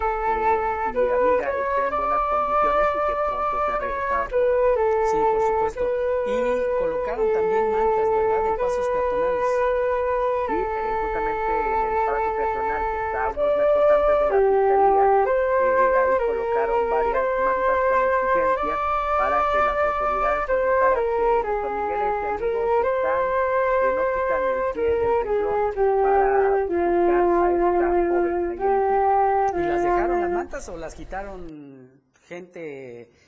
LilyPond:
\new Staff \with { instrumentName = "flute" } { \time 4/4 \tempo 4 = 63 a'4 b'8 cis''8 d''2 | cis''8 b'8 a'4 b'4. a'8~ | a'4 b'2 a'4~ | a'2 d''4 g'4 |
c''4 ais'4 c''4. d''8~ | d''4. c''8 ais'8 gis'4 ais'8 | c''2 ais'8 gis'8 g'4 | f'2 g'4 f'4 | }